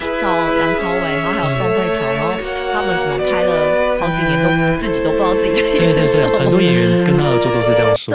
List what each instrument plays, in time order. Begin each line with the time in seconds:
0.00 cello E4, viola G#4, violin B4 E5
0.78 cello C#4, violin C#5
1.59 cello A3, viola A4
2.38 cello A#3, viola F#4, violin F#5
3.18 cello B3, violin B4 D5
3.98 cello E3, viola E4, violin G5
4.80 cello A3, violin A4 C5
6.39 cello F3, viola F4
7.20 cello A#3, violin A#4 D5
7.59 viola A4, violin D5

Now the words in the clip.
找梁朝伟，然后还有宋慧乔，嗯、然后他们什么拍了好几年都自己都不知道自己在演什么。对对对，很多演员跟他合作都是这样说。